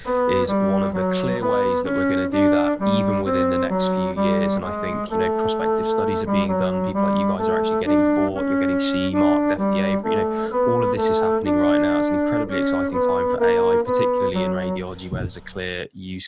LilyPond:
\new Staff \with { instrumentName = "bassoon" } { \time 4/4 \tempo 4 = 130 b4 g4 fis4 b4 | cis'4 d'4 g4 c'4 | fis4 g4 gis4 a4~ | a4. g8 fis4 g4 |
a4 d'4 cis'4.~ cis'16 d'16~ | d'8. g4 a4 b4 a16~ | a8. d'2~ d'16 cis'4 | b4 ais4 b4 fis4 | }